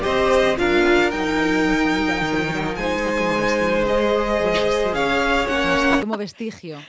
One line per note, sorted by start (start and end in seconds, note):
0.00 0.58 C4
0.00 0.55 G4
0.00 0.58 C5
0.00 0.57 D#5
0.56 1.12 D4
0.56 1.11 F4
0.56 2.78 A#4
0.56 1.10 F5
1.10 2.21 D#4
1.10 3.86 D#4
1.10 2.74 G5
2.21 2.76 D#3
2.75 4.92 G#3
2.75 4.95 C5
2.75 3.85 G#5
3.86 5.48 G#4
3.86 4.94 D#5
4.92 5.46 C#4
4.92 6.03 C#5
4.92 5.47 F5
5.47 6.03 A#3
5.47 6.02 C#4
5.47 6.02 F#5